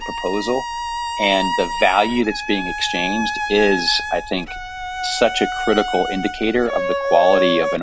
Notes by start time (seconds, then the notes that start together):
0.00 A#5
2.24 G#5
4.46 F#5
6.67 C#5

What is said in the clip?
proposal and the value that's being exchanged is, I think, such a critical indicator of the quality of an